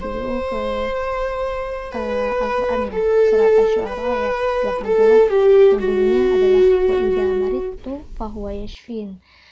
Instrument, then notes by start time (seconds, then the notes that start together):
viola
0.00 C5
1.91 B4
2.92 A4
3.85 B4
4.84 A4
5.29 G4
5.78 F#4